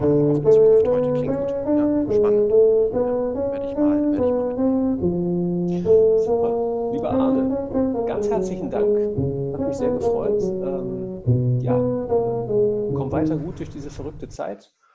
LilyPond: \new Staff \with { instrumentName = "tuba" } { \time 4/4 \tempo 4 = 144 d4 a4 b4 cis'4 | d'4 gis4 a4 b4 | cis'4 d'4 b4 c'4 | f2 a4 ais4~ |
ais4 c'4 cis'8 c'8 ais8 gis8 | fis4 gis4 cis4 cis'8 b8 | ais8 gis8 fis2 b,4 | b4 ais4 gis4 cis8 dis8 | }